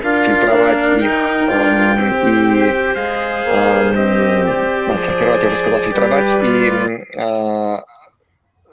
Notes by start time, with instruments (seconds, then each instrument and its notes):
0.00 bassoon D4, cello F4, clarinet A#4, trumpet F5
0.50 bassoon A#3, cello D4
1.00 cello D#4, bassoon D#4, trumpet G5
1.48 bassoon D4, cello F4
1.96 bassoon C4, cello G4, clarinet C5
2.95 bassoon G#3, cello G#4, trumpet F5
3.44 bassoon A#3
3.94 bassoon C4, cello G4, trumpet D#5
4.46 trumpet D5
4.92 bassoon F3, cello G#4
5.90 bassoon G3, cello G4, clarinet B4
6.42 cello F4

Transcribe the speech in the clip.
фильтровать их эм, и сортировать, я уже сказал, фильтровать и э,